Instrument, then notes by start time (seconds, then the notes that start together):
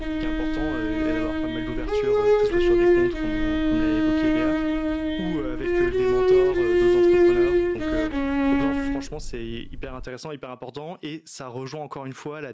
viola
0.00 D#4
1.87 G#4
2.50 F4
3.13 D#4
5.62 F4
5.91 F#4
6.53 F4
7.78 D#4
8.11 C#4